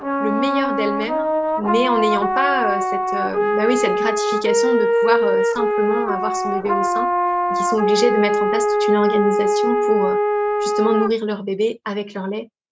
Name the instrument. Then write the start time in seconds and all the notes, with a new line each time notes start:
trombone
0.00 C#4
1.07 D#4
1.66 F4
2.21 F#4
3.33 G#4
4.44 A#4
5.57 G#4
6.07 F#4
6.68 F4
7.77 G#4